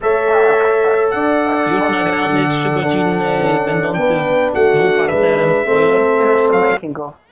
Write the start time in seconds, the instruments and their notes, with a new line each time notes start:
0.00 tuba A3, trombone A4, horn C#5, trumpet E5
1.10 tuba D4, horn D5, trumpet F#5
2.25 tuba D3
2.81 tuba D4, trombone D4, horn A4
3.41 tuba C#4
3.93 tuba B3, horn B4, trumpet G5
4.54 tuba A3, horn F#4, trumpet F#5
5.08 tuba G#3, horn B4, trumpet E5
5.64 tuba A3, trombone C4, horn A4
6.52 trumpet F5